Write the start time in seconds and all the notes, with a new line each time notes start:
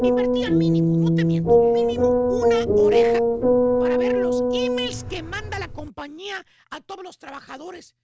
0.00 B3
0.47 E3
1.46 A#3
1.97 B3
2.41 A#3
2.68 G#3
2.91 A#3
3.41 B3